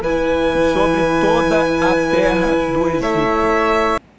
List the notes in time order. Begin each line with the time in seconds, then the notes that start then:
0.00 E3 E4 B4 G#5
3.00 A3 C#5 E5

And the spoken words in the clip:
sobre toda a terra do Egito.